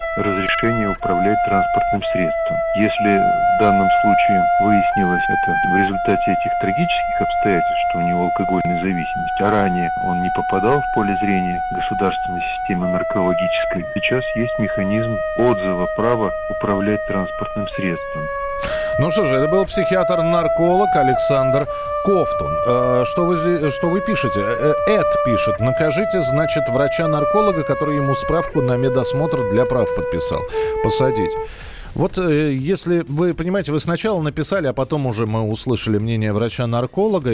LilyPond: \new Staff \with { instrumentName = "flute" } { \time 4/4 \tempo 4 = 61 e''4 f''4 e''4 f''4~ | f''4 g''4 f''2~ | f''4 fis''2.~ | fis''4 e''4 dis''2~ |
dis''2 cis''4 dis''4 | e''4 fis''8 e''8 d''2 | cis''4 d''4 e''4. d''8 | cis''4 b'2 a'4 | }